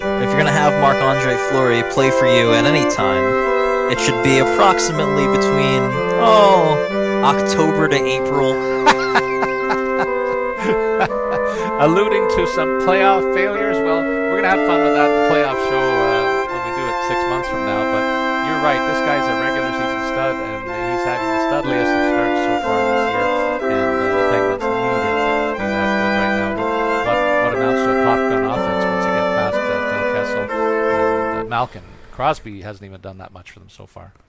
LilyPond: <<
  \new Staff \with { instrumentName = "violin" } { \time 4/4 \tempo 4 = 61 d''2 c''8 d''8 e''4 | f''4 e''4 d''2 | e''1~ | e''2~ e''8. f''4 g''16~ |
g''8. a''4 g''2~ g''16~ | g''4 a''4 g''8 f''4. | e''4 f''4 g''4 f''4 | e''4 d''2 c''4 | }
  \new Staff \with { instrumentName = "trumpet" } { \time 4/4 b'2 c''2~ | c''8 b'8 c''2 b'4 | c''2.~ c''16 d''8 c''16~ | c''4.~ c''16 e''4. d''8 c''16~ |
c''1~ | c''2 b'4 c''4 | g'4 c''4 b'4 c''8 d''8 | g'4 a'4 b'4 a'4 | }
  \new Staff \with { instrumentName = "horn" } { \time 4/4 g'2~ g'8 f'8 g'4 | f'4 g'4 a'4 g'4~ | g'2~ g'8. a'8 b'8 a'16~ | a'8. g'4 a'8 ais'8 a'4 g'16~ |
g'8. f'4 e'2~ e'16~ | e'4 f'8 e'8 f'4 c'8 d'8 | e'8 d'8 c'8 d'8 e'4. d'8 | c'2 b4 e'4 | }
  \new Staff \with { instrumentName = "bassoon" } { \time 4/4 g4 g'8 f'8 e'8 d'8 c'8 b8 | a4 g4 f4 g4 | c4.~ c16 c'8 b8 a8 gis8 a16~ | a16 b8 c'4 cis'4 d'4 e'16~ |
e'8. f'4 c'2~ c'16~ | c'4 f'8 e'8 d'4 a8 b8 | c'8 b8 a4 g4 a8 b8 | c'4 fis4 gis4 a4 | }
>>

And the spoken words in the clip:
if you're going to have Marc Andre Fleury play for you at any time, it should be approximately between oh October to April. alluding to some playoff failures. Well, we're going to have fun with that in the playoff show uh, when we do it six months from now. But you're right. This guy's a regular season stud, and he's having the studliest of starts so far this year. And uh, the Penguins need him to be that good right now with what what amounts to a pop gun offense once you get past uh, Phil Kessel and uh, Malkin. Crosby hasn't even done that much for them so far.